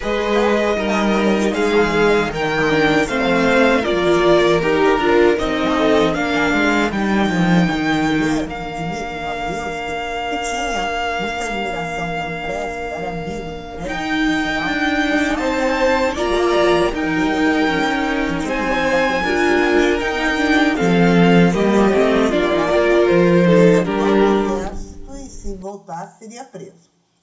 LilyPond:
<<
  \new Staff \with { instrumentName = "violin" } { \time 4/4 \tempo 4 = 78 dis''2 f''4 g''4 | f''4 d''4 ais'4 dis''4 | f''4 g''2 f''4~ | f''1~ |
f''2 g''2 | a''4 ais''4 g''2 | gis''2 g''4 f''4 | dis''4 d''4 c''4 ais'4 | }
  \new Staff \with { instrumentName = "violin" } { \time 4/4 b'4 ais'4 gis'4 ais'4 | c''4 ais'2~ ais'8 a'8 | ais'1~ | ais'1~ |
ais'1 | c''4 d''4 ais'2 | c''4 ais'2 a'4 | g'4 f'8 ais'4 a'8 g'4 | }
  \new Staff \with { instrumentName = "viola" } { \time 4/4 gis'4 dis'2~ dis'8 d'8 | c'4 f'4 g'8 f'8 dis'4 | d'4 dis'2 d'4~ | d'1~ |
d'2 dis'2~ | dis'4 f'4 dis'2~ | dis'4 f'4 dis'8 d'8 c'4 | ais8 c'8 d'16 dis'16 f'4 dis'8 d'4 | }
  \new Staff \with { instrumentName = "cello" } { \time 4/4 gis4 g4 gis4 dis4 | a4 ais4 dis'8 d'8 c'4 | ais8 gis8 g8 f8 dis4 ais4~ | ais1~ |
ais2 dis'4 d'4 | c'4 ais4 dis'4 cis'4 | c'4 d'4 dis'4 f4 | g8 a8 ais4 f4 g4 | }
>>